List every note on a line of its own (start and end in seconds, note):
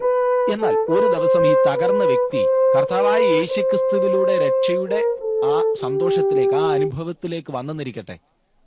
0.00 0.57 B4
0.58 0.87 A4
0.87 1.15 B4
1.15 1.72 C5
1.72 2.30 B4
2.31 2.88 C5
2.88 3.45 B4
3.47 4.88 C5
4.88 5.17 A#4
5.20 5.77 A4
5.78 6.91 G4